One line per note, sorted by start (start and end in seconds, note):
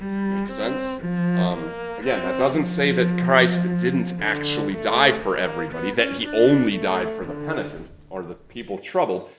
0.00 0.48 G3
0.48 0.99 C4
1.02 1.52 F3
1.52 2.03 A#3
2.03 2.53 C4
2.53 4.19 F3
4.20 4.71 D3
4.72 5.20 A3
5.20 5.71 A#3
5.71 5.96 B3
5.96 6.22 C#4
6.24 6.71 D4
6.71 7.22 A3
7.25 7.75 D3